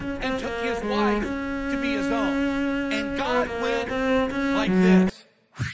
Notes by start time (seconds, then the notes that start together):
0.00 C#4
0.22 C4
0.43 A#3
0.81 G#3
1.23 C#4
3.25 B3
3.46 A#3
3.89 C4
4.30 C#4
4.66 F#3